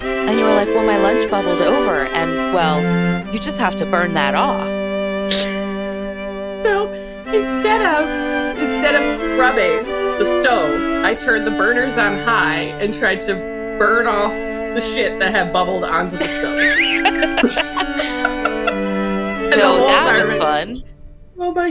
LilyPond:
<<
  \new Staff \with { instrumentName = "violin" } { \time 4/4 \tempo 4 = 93 e''8 d''8 c''4 d''4 e''4 | f''4 d''2.~ | d''2.~ d''16 e''8.~ | e''16 g''4 f''4 e''4 d''8.~ |
d''16 e''4 fis''2~ fis''8.~ | fis''16 e''2.~ e''8.~ | e''4 fis''4 g''4 fis''4~ | fis''4 e''2 d''4 | }
  \new Staff \with { instrumentName = "violin" } { \time 4/4 g'4 a'4 g'2 | a'4 g'2.~ | g'1~ | g'4~ g'16 a'8 b'8 c''4 d''8.~ |
d''16 a'2.~ a'8.~ | a'1~ | a'1 | b'2 a'8 g'8 fis'4 | }
  \new Staff \with { instrumentName = "viola" } { \time 4/4 c'8 d'8 e'4 d'4 c'4~ | c'4 b2.~ | b2.~ b16 c'8.~ | c'16 d'4 c'8 d'8 e'8 a'8 g'8 f'16~ |
f'16 e'4 d'2~ d'8.~ | d'16 cis'2.~ cis'8.~ | cis'4 d'4 e'4 d'4~ | d'2 cis'4 a4 | }
  \new Staff \with { instrumentName = "cello" } { \time 4/4 c'8 b8 a4 b4 c'4 | f4 g2.~ | g2.~ g16 c'8.~ | c'16 b4 a2 b8.~ |
b16 cis'4 d'4 d4.~ d16~ | d16 a2.~ a8.~ | a4 d'4 cis'4 d'8 cis'8 | b8 a8 g4 a4 d4 | }
>>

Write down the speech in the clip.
And you were like, well, my lunch bubbled over. And well, you just have to burn that off. so instead of instead of scrubbing the stove I turned the burners on high and tried to burn off the shit that had bubbled onto the stove So that was fun. Oh my